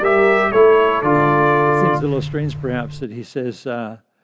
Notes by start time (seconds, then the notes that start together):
0.00 G3 G4 A#4 E5
0.50 A3 E4 A4 C#5
1.02 D3 F4 D5